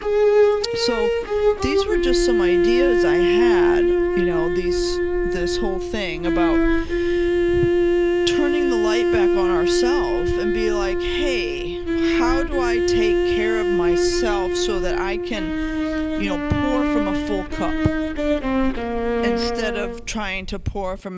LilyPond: \new Staff \with { instrumentName = "viola" } { \time 4/4 \tempo 4 = 96 gis'4 ais'4 gis'8 g'8 f'4~ | f'1~ | f'2 e'4 f'4~ | f'1~ |
f'2. e'4 | f'1~ | f'8 dis'4. d'2 | dis'4 d'8 c'8 ais2 | }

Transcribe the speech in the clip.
So these were just some ideas I had, you know, these this whole thing about turning the light back on ourselves and be like, hey, how do I take care of myself so that I can, you know, pour from a full cup instead of trying to pour from